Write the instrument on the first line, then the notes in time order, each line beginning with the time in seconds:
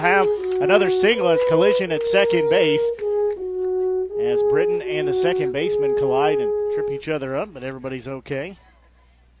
horn
0.00 G#4
0.37 F#4
1.11 B4
1.87 A#4
2.98 G#4
3.36 F#4
4.09 G#4
4.82 F#4
5.55 G#4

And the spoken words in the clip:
have another single as collision at second base. As Britton and the second baseman collide and trip each other up, but everybody's okay.